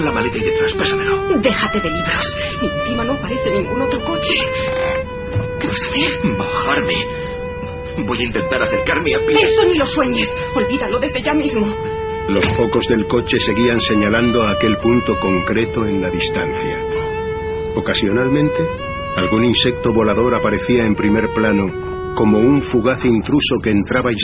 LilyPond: \new Staff \with { instrumentName = "violin" } { \time 4/4 \tempo 4 = 83 ais'8 a'8 g'4 e''4 d''4~ | d''8 c''8 b'8 d''8 c''4 b'4~ | b'2.~ b'8 c''8~ | c''16 b'16 a'4 b'2 a'8~ |
a'2~ a'8 b'8 cis''8 d''8~ | d''8 cis''4 a'2~ a'8~ | a'4 b'4 cis''4 b'4~ | b'4 ais'4 fis'2 | }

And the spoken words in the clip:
en la maleta y detrás, pásamelo. Déjate de libros. Encima no aparece ningún otro coche. ¿Qué vas a hacer? Bajarme. Voy a intentar acercarme a pie. Eso ni lo sueñes. Olvídalo desde ya mismo. Los focos del coche seguían señalando a aquel punto concreto en la distancia. Ocasionalmente, algún insecto volador aparecía en primer plano, como un fugaz intruso que entraba y